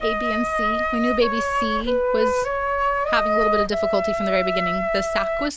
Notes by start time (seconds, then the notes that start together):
0.00 D#5
1.20 C#5
1.85 B4
2.44 C#5
3.05 D#5
3.70 E5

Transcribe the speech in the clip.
A, B, and C. We knew baby C was having a little bit of difficulty from the very beginning. The sac was